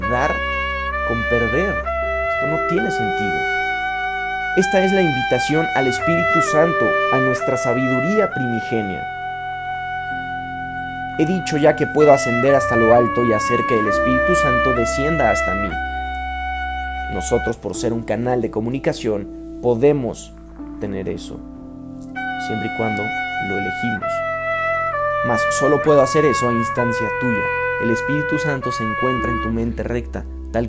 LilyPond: \new Staff \with { instrumentName = "trumpet" } { \time 4/4 \tempo 4 = 65 cis''4 d''4 e''4 fis''4~ | fis''4 g''4 fis''8 e''8 d''4 | e''4 fis''2.~ | fis''4 e''8 d''8 cis''4 d''4 |
e''4 fis''2 e''4~ | e''1 | fis''2 e''4 d''4 | cis''4 b'2 cis''4 | }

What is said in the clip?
dar con perder. Esto no tiene sentido. Esta es la invitación al Espíritu Santo, a nuestra sabiduría primigenia. He dicho ya que puedo ascender hasta lo alto y hacer que el Espíritu Santo descienda hasta mí. Nosotros, por ser un canal de comunicación, podemos tener eso, siempre y cuando lo elegimos. Mas solo puedo hacer eso a instancia tuya. El Espíritu Santo se encuentra en tu mente recta, tal